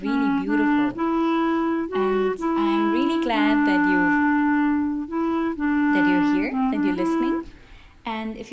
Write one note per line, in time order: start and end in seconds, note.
0.00 0.44 C#4
0.44 0.91 D4
0.94 1.88 E4
1.88 2.35 F#4
2.38 3.30 E4
3.30 5.07 D4
5.07 5.55 E4
5.56 6.49 D4
6.49 6.72 C4
6.72 6.95 D4
6.95 7.42 E4